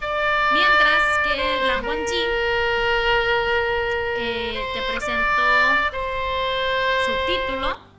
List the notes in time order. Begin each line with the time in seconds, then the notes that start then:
0.01 D5
1.37 C5
1.82 A#4
4.54 C5
5.00 D5
5.92 C5